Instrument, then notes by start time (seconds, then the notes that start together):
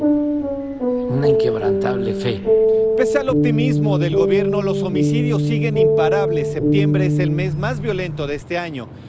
tuba
0.00 D4
0.41 C#4
0.80 B3
1.21 A3
1.61 G3
2.44 A3
3.28 D3
4.11 G3
4.91 D3
5.73 A3
6.60 D3